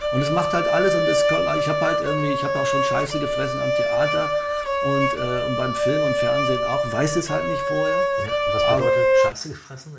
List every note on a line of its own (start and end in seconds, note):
0.00 2.05 D5
2.05 3.08 C#5
3.10 4.65 D5
4.65 5.16 C#5
5.16 7.23 D5
7.26 8.28 C#5
8.28 8.79 D5
8.79 9.31 C5